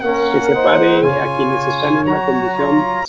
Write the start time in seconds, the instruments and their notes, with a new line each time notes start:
0.00 tuba A#3, trombone C#4, horn A#4, trumpet F#5
0.53 trombone D#4, horn C5
1.01 tuba C#3, trombone F4, horn C#5, trumpet G#5
2.05 tuba F#3, trombone F#4, trumpet A#5
2.57 trombone F4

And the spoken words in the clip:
que separe a quienes están en una condición